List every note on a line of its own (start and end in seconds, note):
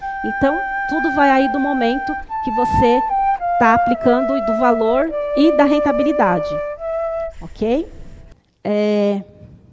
0.00 2.24 G5
2.28 3.09 A5
3.09 3.37 G5
3.39 3.93 F5
3.93 5.05 E5
5.08 6.76 D5
6.76 7.33 E5